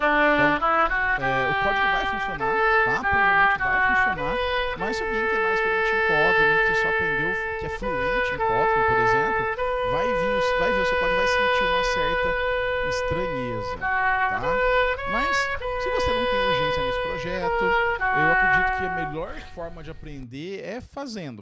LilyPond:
\new Staff \with { instrumentName = "oboe" } { \time 4/4 \tempo 4 = 100 d'4 e'8 fis'8 g'2 | a'4 g'4 fis'4 b'4 | a'1~ | a'4 b'4 a'2 |
b'1~ | b'2. fis'4 | b'4 cis''4 b'2~ | b'4 ais'4 fis'2 | }